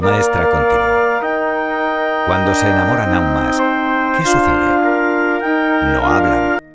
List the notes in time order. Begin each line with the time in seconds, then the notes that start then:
0.00 A#3 A#4 D5 F5
1.21 D#4 D#5 G5
2.42 D4
3.02 C4 D#4
3.58 C5
4.21 D4 F4 F5
4.83 A#4
5.40 D#4 G5
6.00 D4 F4 F5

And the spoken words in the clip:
maestra continuó. Cuando se enamoran aún más, ¿qué sucede? No hablan,